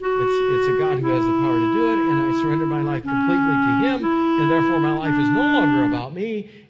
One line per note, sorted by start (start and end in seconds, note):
0.00 1.00 F#4
1.00 3.00 E4
3.03 4.00 C#4
4.00 5.00 E4
5.00 6.00 D4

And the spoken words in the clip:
It's, it's a God who has the power to do it, and I surrender my life completely to Him, and therefore my life is no longer about me.